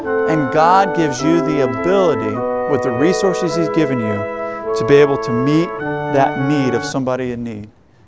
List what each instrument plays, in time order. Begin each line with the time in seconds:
0.00 tuba A3, trombone C4, horn A4, trumpet F#5
0.60 tuba B3, trombone D4
1.18 tuba C4, trombone E4, horn G4, trumpet E5
1.75 horn A4
2.32 tuba B3, trombone F#4, horn B4, trumpet D#5
2.94 tuba A3
3.47 tuba G#3, trombone E4, trumpet E5
4.62 tuba A3, horn A4, trumpet C#5
5.78 tuba D3, trombone D4, trumpet F#5
6.36 trombone C#4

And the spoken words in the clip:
and God gives you the ability, with the resources He's given you, to be able to meet that need of somebody in need.